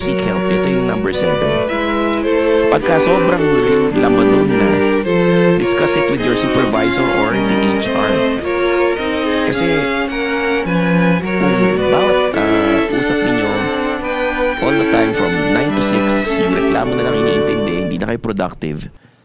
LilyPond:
<<
  \new Staff \with { instrumentName = "violin" } { \time 4/4 \tempo 4 = 107 cis''2 d''4 e''4 | c''4 b'4 a'4 g'4 | ais'4 c''4 cis''4 dis''4 | f''4 dis''2 cis''4 |
dis''4 f''4 fis''4 gis''4 | cis''4 d''4 e''4 fis''4~ | fis''4 g''2 fis''4 | e''2 d''2 | }
  \new Staff \with { instrumentName = "violin" } { \time 4/4 ais'2 b'2 | a'4 g'4 fis'4 d'4 | g'4 a'4 ais'4 gis'8 fis'8 | f'4 ais'4 c''4 ais'4~ |
ais'8 gis'4. ais'4 b'4 | ais'4 b'4 a'2~ | a'4 b'4 a'2 | b'4 a'8 g'8 fis'2 | }
  \new Staff \with { instrumentName = "viola" } { \time 4/4 fis'2. e'4~ | e'4 d'4. c'8 b4 | d'4 f'2 dis'4 | cis'2 c'4 f'4 |
dis'4 cis'2. | fis'2 e'4 d'4~ | d'2 e'4 d'4~ | d'4 cis'4 a2 | }
  \new Staff \with { instrumentName = "cello" } { \time 4/4 fis2 b8 a8 gis4 | a4 b8 c'8 d'8 d8 g4~ | g4 f4 ais4 c'4 | cis'4 g4 a4 ais4 |
c'4 cis'4 ais4 f4 | fis4 b4 cis'4 d'4 | c'4 b4 cis'4 d'4 | g4 a4 d2 | }
>>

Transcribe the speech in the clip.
seek help. Ito yung number seven. Pagka sobrang reklamador na, discuss it with your supervisor or the HR. Kasi kung bawat uh, usap ninyo all the time from 9 to 6, yung reklamo na lang iniintindi, hindi na kayo productive,